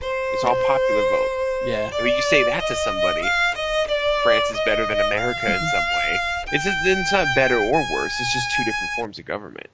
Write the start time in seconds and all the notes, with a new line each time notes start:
0.01 C5
1.91 D5
2.59 D#5
3.22 F5
3.55 D#5
3.87 D5
4.54 D#5
5.16 F5
6.46 G5
7.72 G#5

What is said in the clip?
It's all popular vote. Yeah. When you say that to somebody, France is better than America in some way. It's just, it's not better or worse. It's just two different forms of government.